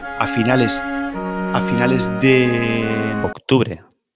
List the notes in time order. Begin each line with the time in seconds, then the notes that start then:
0.00 C#4 G#4 F5
1.13 F#3 A#4 D#5
2.23 G#3 C4 G#4
2.81 F#4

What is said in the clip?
a finales, a finales de. Octubre.